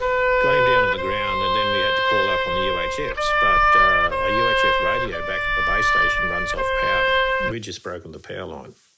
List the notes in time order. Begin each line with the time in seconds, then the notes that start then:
0.00 B4
0.96 C5
3.16 D5
4.10 C5
5.12 D5
6.56 C5